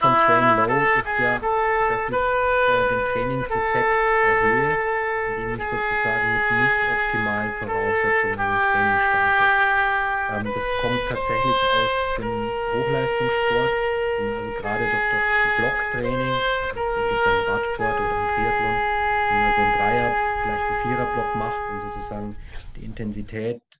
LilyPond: \new Staff \with { instrumentName = "oboe" } { \time 4/4 \tempo 4 = 86 e'4 a'8 gis'8 a'4 b'4~ | b'4 a'2. | gis'2. a'4 | g'2. b'4 |
c''4. ais'2~ ais'8~ | ais'4 gis'2 c''4 | ais'4. gis'2~ gis'8~ | gis'1 | }